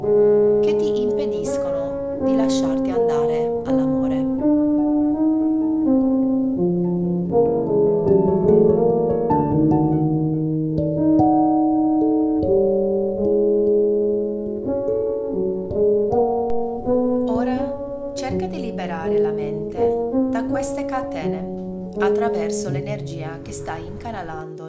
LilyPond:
\new Staff \with { instrumentName = "tuba" } { \time 4/4 \tempo 4 = 82 gis2 cis'4 c'4 | ais4 c'4 d'4 dis'4 | c'4 f4 ais8 gis8 g8 gis8 | ais4 dis2 dis'4~ |
dis'4 g4 gis2 | cis'4 fis8 gis8 ais4 b4 | cis'4 fis4 gis4 ais8 c'8 | cis'4 fis4 gis4 cis4 | }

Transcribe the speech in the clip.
che ti impediscono di lasciarti andare all'amore. Cerca di liberare la mente da queste catene attraverso l'energia che stai incanalando